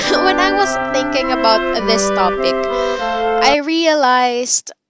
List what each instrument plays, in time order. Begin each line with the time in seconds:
0.00 bassoon B2, clarinet D4, oboe G4, flute D5
0.59 bassoon C3, clarinet C4, flute E5
0.90 clarinet D4
1.17 bassoon C4, clarinet E4, oboe C5
1.49 clarinet F4
1.76 bassoon G3, clarinet G4, oboe B4, flute D5
2.35 bassoon C4, oboe C5, flute E5
2.68 bassoon B3
2.98 bassoon A3, clarinet A4, flute F5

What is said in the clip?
when I was thinking about this topic, I realized